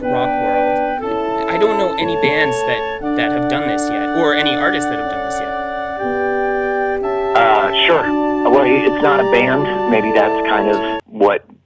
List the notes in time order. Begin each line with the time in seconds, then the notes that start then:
0.00 B3 D4 B4 G5
0.99 C#4 E4 A4 A5
1.99 A3 A4 C#5
2.99 D4 D5 F#5
5.01 C#4
5.96 G4 G5
6.02 B3
7.00 C#4 E5 A5
7.99 D4 F#4 D5
8.99 G3 G4 A#5
9.50 F#4 A5
10.02 A3 E4
10.52 C#5